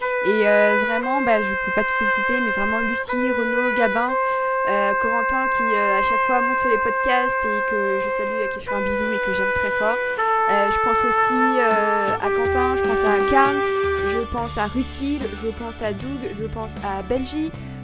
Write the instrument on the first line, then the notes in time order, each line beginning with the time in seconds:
trumpet
0.00 B4
1.02 C5
3.07 B4
4.08 C5
8.66 B4
10.17 A4
12.22 G4